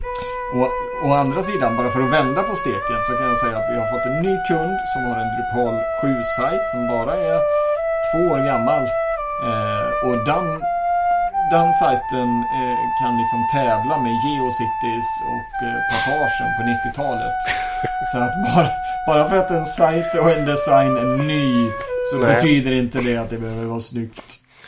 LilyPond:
\new Staff \with { instrumentName = "flute" } { \time 4/4 \tempo 4 = 85 b'2 cis''2 | d''4 e''4 fis''2 | e''2 d''4 e''4~ | e''4 d''2 f''4 |
g''4 a''2.~ | a''2 g''2 | fis''1 | e''4 d''4 cis''4 b'4 | }